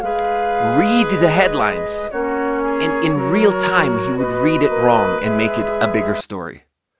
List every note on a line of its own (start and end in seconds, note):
0.00 2.09 G#3
0.00 2.09 G#4
0.00 2.10 B4
0.00 1.03 F5
1.08 2.10 D#5
2.10 3.14 A#3
2.10 3.15 C#4
2.10 2.62 F#4
2.10 4.17 C#5
2.62 3.14 G#4
3.14 4.14 F#3
3.14 5.20 F#4
3.14 4.18 A#4
4.14 4.66 B3
4.14 6.21 B4
4.14 5.20 D#5
4.69 5.20 A#3
5.20 6.21 G#3
5.20 6.21 G#4
5.20 6.21 E5